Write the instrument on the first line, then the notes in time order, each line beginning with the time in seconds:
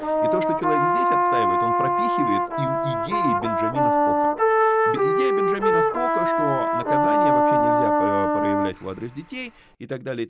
trombone
0.00 D#4
0.62 F4
2.50 E4
3.10 F4
3.42 E4
3.74 D4
4.38 A4
4.96 G4
5.61 A4
5.93 E4
6.85 D4